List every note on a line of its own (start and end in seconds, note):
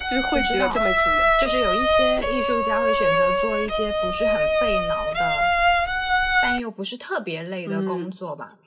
0.00 0.72 F#5
0.75 1.45 E5
1.45 2.18 D#5
2.22 3.68 C#5
3.69 5.14 D#5
5.14 5.87 F5
5.87 6.60 F#5